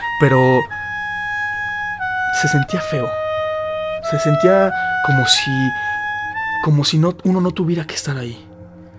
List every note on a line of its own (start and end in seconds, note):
0.00 0.67 A#5
0.68 1.98 G#5
1.98 2.65 F#5
2.68 4.01 D#5
4.02 4.68 E5
4.68 5.34 F#5
5.34 6.33 G#5
6.33 6.66 A5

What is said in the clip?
Pero se sentía feo. Se sentía como si como si no, uno no tuviera que estar ahí